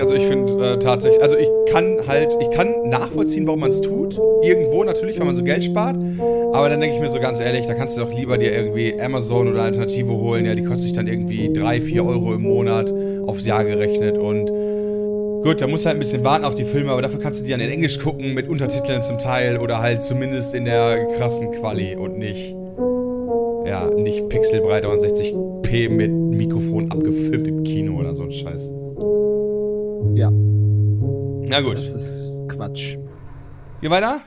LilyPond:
\new Staff \with { instrumentName = "tuba" } { \time 4/4 \tempo 4 = 58 g4 a4 ais4 dis8 g8 | a4 f4 ais2 | gis4 g4 f4 dis8 f8 | g4 gis2.~ |
gis4 cis4 cis'2 | ais4 fis4 b8 ais8 gis8 a8 | gis8 fis8 e4 dis4 cis4 | gis4 gis,4 cis2 | }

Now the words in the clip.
Also ich finde äh, tatsächlich, also ich kann halt, ich kann nachvollziehen, warum man es tut. Irgendwo natürlich, weil man so Geld spart. Aber dann denke ich mir so ganz ehrlich, da kannst du doch lieber dir irgendwie Amazon oder Alternative holen. Ja, die kostet sich dann irgendwie 3, 4 Euro im Monat aufs Jahr gerechnet. Und gut, da musst du halt ein bisschen warten auf die Filme, aber dafür kannst du die dann in Englisch gucken, mit Untertiteln zum Teil oder halt zumindest in der krassen Quali und nicht, ja, nicht pixelbreit 60p mit Mikrofon abgefilmt im Kino oder so ein Scheiß. Ja, Na gut. das ist Quatsch. Geh weiter.